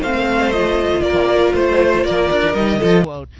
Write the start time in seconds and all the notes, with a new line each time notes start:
0.00 A3 C4 C5 F5
0.51 F4 D#5
1.01 A#3 A#4 D5
1.54 A3 C5
2.04 A#3 A#4 D5
2.31 D4
2.54 G3 D#4 D#5
2.78 F3 F4 A4